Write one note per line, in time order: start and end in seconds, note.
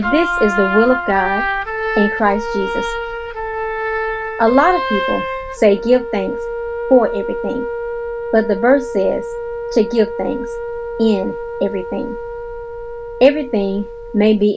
0.02 1.13 F4
1.13 1.65 G4
1.65 2.21 A4
2.25 3.34 A#4
3.34 4.45 A4
4.45 5.56 C5
5.56 14.43 A#4